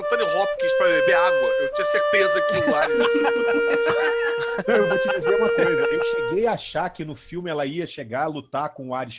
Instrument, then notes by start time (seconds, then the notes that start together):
clarinet
0.00 D5
0.57 C5
1.71 D5
2.85 A#4
4.64 C5
5.21 A#4